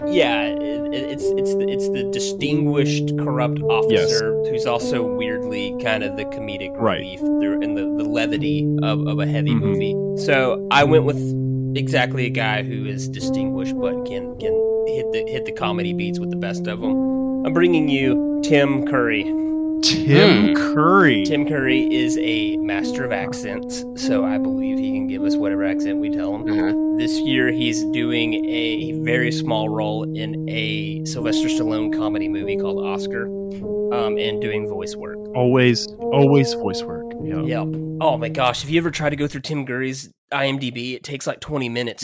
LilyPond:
\new Staff \with { instrumentName = "tuba" } { \time 4/4 \tempo 4 = 50 d'4 g4 d4 a4 | b4 cis'4 d'4 d4 | g4 c2 c'8 b8 | a4 f4 c'4 d'4 |
dis'4 d'4 dis'4 b4 | c'4 d'4 dis'2 | dis2 dis'4 g4 | gis2 ais4 dis4 | }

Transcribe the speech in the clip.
yeah, it, it- it's it's the, it's the distinguished corrupt officer who's also weirdly kind of the comedic Right. relief through and the, the levity of, of a heavy Mhm. movie. So I went with exactly a guy who is distinguished but can can hit the hit the comedy beats with the best of them. I'm bringing you Tim Curry. Tim Hmm. Curry. Tim Curry is a master of accents, so I believe he can give us whatever accent we tell him. Uh-huh. This year, he's doing a, a very small role in a Sylvester Stallone comedy movie called Oscar, um, and doing voice work. Always, always voice work. Yeah. Yeah. Oh my gosh! If you ever try to go through Tim Curry's IMDb, it takes like 20 minutes